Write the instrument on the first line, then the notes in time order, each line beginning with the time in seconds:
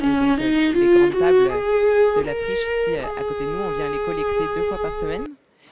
viola
0.00 C#4
0.37 D#4
0.73 F4
1.12 F#4
1.49 G#4
2.25 A#4
3.02 G#4